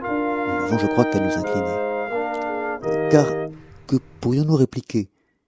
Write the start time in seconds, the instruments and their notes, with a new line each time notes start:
0.00 trombone F4, horn A#4, trumpet F5
0.07 tuba D4
0.70 trombone D#4, tuba D#4, trumpet G5
1.40 tuba G#3, horn C5, trumpet F5
2.09 tuba A#3, trombone D4, horn A#4
2.45 horn G#4
2.80 tuba D#3, trombone A#3, horn G4, trumpet D#5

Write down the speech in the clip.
nous n'avons, je crois, qu'à nous incliner. Car que pourrions-nous répliquer,